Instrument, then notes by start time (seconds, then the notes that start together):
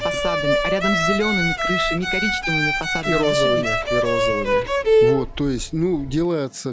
violin
0.00 D5
0.80 E5
1.20 F#5
1.57 E5
2.02 F#5
2.42 G5
2.82 F#5
3.03 E5
3.22 D5
3.63 E5
3.86 D5
4.04 C#5
4.44 B4
4.66 C#5
4.84 A4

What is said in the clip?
фасадами, а рядом с зелеными крышами коричневыми фасадами. И розовыми, Зашибись. и розовыми. Вот, то есть, ну, делается